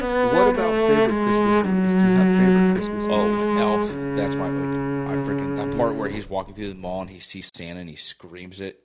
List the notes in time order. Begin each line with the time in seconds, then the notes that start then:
0.00 B3
0.55 A3
1.09 G#3
1.64 F#3
2.78 G#3
3.89 C#3